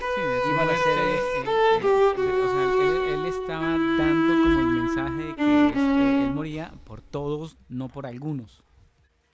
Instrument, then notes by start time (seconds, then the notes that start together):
violin
0.00 B4
1.45 A4
1.81 G4
2.16 F#4
3.59 E4
5.37 D4
5.73 C#4